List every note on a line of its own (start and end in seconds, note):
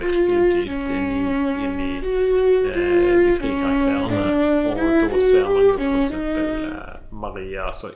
0.00 0.66 F4
0.66 2.02 C#4
2.02 2.70 F#4
2.74 3.40 F4
3.40 4.08 C#4
4.09 4.75 D4
4.75 5.10 E4
5.10 5.44 F#4
5.44 5.77 G4
5.77 6.10 C#4
6.10 6.78 D#4